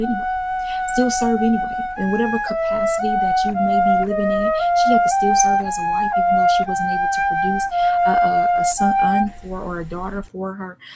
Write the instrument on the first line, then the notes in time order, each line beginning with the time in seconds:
flute
0.00 F#5
1.95 G#5
2.47 E5
2.99 F#5
3.53 F5
4.07 D#5
4.59 F5
5.10 G5
5.63 G#5
6.12 F5
6.65 G5
7.70 F5
8.77 G5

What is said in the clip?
anyway still serve anyway. In whatever capacity that you may be living in she had to still serve as a wife even though she wasn't able to produce a, a, a son for or a daughter for her